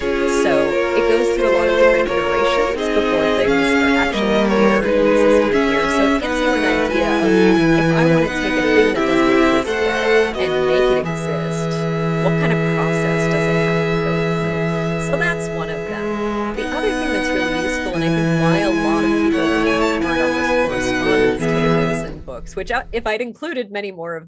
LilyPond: <<
  \new Staff \with { instrumentName = "violin" } { \time 4/4 \tempo 4 = 87 cis''2 c''4 cis''4 | dis''4 f''4 dis''8 cis''8 b'4 | e''4 fis''4 gis''2 | fis''4 e''4 fis''4 dis''4 |
e''1~ | e''1 | fis''2 gis''2 | fis''8 gis''16 a''16 gis''4 fis''4 e''4 | }
  \new Staff \with { instrumentName = "violin" } { \time 4/4 gis'4 ais'4 c''4 ais'4 | gis'2 ais'4 gis'4~ | gis'4 b'4. a'8 b'4~ | b'8 a'8 g'4 c''4 b'4~ |
b'1~ | b'1~ | b'1 | cis''4 b'4. a'8 gis'4 | }
  \new Staff \with { instrumentName = "viola" } { \time 4/4 f'1 | dis'4 cis'4 ais4 dis'4 | cis'4 dis'4 e'2 | dis'4 e'4 a'4 fis'4 |
gis'1~ | gis'1 | dis'2 e'2~ | e'2 dis'4 b4 | }
  \new Staff \with { instrumentName = "cello" } { \time 4/4 cis'4 ais4 a4 ais4 | c'4 cis'4 g4 gis4 | cis'4 b8 a8 gis8 fis8 e4 | b4 c'4 a4 b4 |
e1~ | e2. gis4 | b2 e4 gis4 | a4 b4 b,4 e4 | }
>>